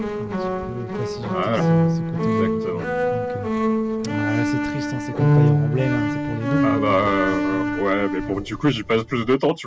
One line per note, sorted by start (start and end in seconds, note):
0.00 0.31 G#3
0.31 0.93 F#3
0.93 1.24 G#3
1.27 1.57 F#3
1.57 2.18 E3
2.18 2.81 A3
2.82 3.43 B3
3.43 4.06 A3
4.06 5.15 D4
5.18 5.77 D3
5.77 6.40 D4
6.40 7.02 C#4
7.05 8.30 D4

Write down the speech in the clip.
un petit peu facilité Voilà. ce, ce côté-là. Exactement. Ok. Ah là, c'est triste. hein, C'est comme Fire Emblem. hein, C'est pour les noobs. Ah bah, euh, franchement, ouais, mais bon, du coup, j'y passe plus de temps, tu